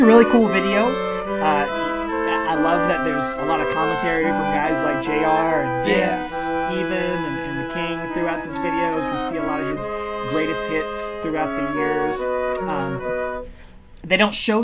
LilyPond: <<
  \new Staff \with { instrumentName = "flute" } { \time 4/4 \tempo 4 = 143 d''4 e''4 d''2 | e''4 c''4 d''4 e''4~ | e''4 fis''4 g''4 e''4 | fis''8 g''16 a''16 g''4 fis''4 g''4 |
gis''1~ | gis''16 a''4 gis''8 fis''8 e''8 dis''4~ dis''16~ | dis''2. e''4 | fis''4 dis''4 cis''4 dis''4 | }
  \new Staff \with { instrumentName = "oboe" } { \time 4/4 a'8 b'8 c''2 b'4~ | b'4 a'4 g'2 | c''2 b'4 g'4 | c''4 b'2.~ |
b'1~ | b'16 cis''4 dis''4 cis''4 c''8.~ | c''2. cis''4~ | cis''4 b'4 ais'4 b'4 | }
  \new Staff \with { instrumentName = "clarinet" } { \time 4/4 fis'4 g'4 a'4 g'4 | e'2 d'4 c'4 | g'4 a'4 d'4 e'4~ | e'2 dis'4 e'4~ |
e'1~ | e'4~ e'16 dis'4 e'8 fis'8 gis'8.~ | gis'1 | fis'1 | }
  \new Staff \with { instrumentName = "bassoon" } { \time 4/4 d'4 c'4 fis4 g4 | gis4 a4 b4 c'4~ | c'8 b8 a4 g4 c'4 | a4 b2 e4~ |
e2~ e16 e'4 dis'8.~ | dis'16 cis'4 c'4 cis'4 gis8.~ | gis2. cis'4 | ais4 b4 fis4 b4 | }
>>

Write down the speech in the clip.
a really cool video. Uh, you, I love that there's a lot of commentary from guys like JR and Yeah. Vince, even, and, and the King throughout this video as we see a lot of his greatest hits throughout the years. Um, they don't show